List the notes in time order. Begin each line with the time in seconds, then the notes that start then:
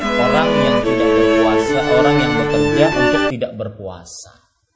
0.00 G#3 B3 B4 E5
0.42 D5
0.82 A3 E4 A4 C#5
1.67 D3 D4 F#5
2.49 A5
2.71 E4
2.92 D4 F#4 D5
3.12 G4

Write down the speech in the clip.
orang yang tidak berpuasa, orang yang bekerja untuk tidak berpuasa.